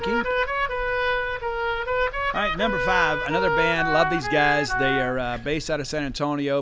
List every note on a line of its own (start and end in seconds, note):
0.00 0.23 A#4
0.24 0.46 B4
0.46 0.69 C#5
0.69 1.39 B4
1.41 1.86 A#4
1.86 2.09 B4
2.12 2.34 C#5
2.34 2.57 D#5
2.58 3.29 B4
3.29 3.76 A#4
3.76 4.21 F#4
4.21 4.68 G#4
4.68 5.15 F#4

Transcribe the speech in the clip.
keep. All right, number five, another band. Love these guys. They are uh, based out of San Antonio,